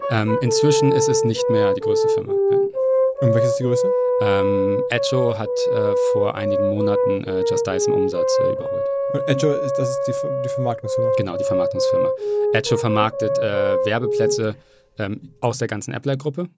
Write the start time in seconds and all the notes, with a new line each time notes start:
0.00 C#5
0.25 B4
0.44 A4
1.35 B4
1.80 A4
2.27 G4
2.73 C5
3.15 C#5
3.60 B4
4.93 C#5
5.43 B4
6.33 C#5
6.75 B4
7.25 A#4
7.68 G#4
8.12 C5
8.56 C#5
10.82 C5
11.30 C#5
11.73 C5
12.18 G#4
12.65 A#4
12.86 C5
13.10 C#5
13.51 C5
14.00 G#4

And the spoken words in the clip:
Ähm, inzwischen ist es nicht mehr die größte Firma. Nein. Und welches ist die größte? Ähm, Edjo hat äh, vor einigen Monaten äh, Just Dice im Umsatz äh, überholt. Und Edjo, ist, das ist die, die Vermarktungsfirma? Genau, die Vermarktungsfirma. Edjo vermarktet äh, Werbeplätze ähm, aus der ganzen Appler-Gruppe.